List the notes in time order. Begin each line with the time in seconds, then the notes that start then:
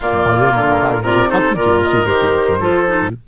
0.00 A#2 A#3 F4 D5
0.52 D3 A#4
1.01 C3 F4 A#4 D5
1.27 D#4 A4 C5
1.53 A#2 F4 A#4 D5
1.82 D#5
2.05 D#3 G4 C5
2.59 F3 F4 A4
2.86 D#4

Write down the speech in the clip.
好，就马大云就说他自己呢是一个典型的雅思。